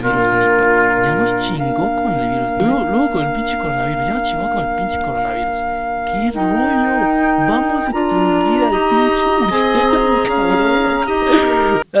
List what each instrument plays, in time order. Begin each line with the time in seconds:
0.00 bassoon A#2, clarinet D4, oboe F4, flute A#4
1.58 bassoon A#3, oboe A#4, flute F5
6.33 bassoon D#4, clarinet D#4, flute G5
7.91 bassoon D4, clarinet F4, flute A#5
8.70 bassoon D#4, clarinet G4, oboe D#5
9.49 bassoon C4, clarinet G#4, flute G#5
9.87 flute A#5
10.27 bassoon C#4, oboe F5
11.05 bassoon D#4, clarinet G4, oboe D#5
11.46 oboe A#4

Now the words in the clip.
virus Nipa. Ya nos chingó con el virus Nipa. Luego, con el pinche coronavirus. Ya nos chingó con el pinche coronavirus. ¿Qué rollo? Vamos a extinguir al pinche murciélago, cabrón. No,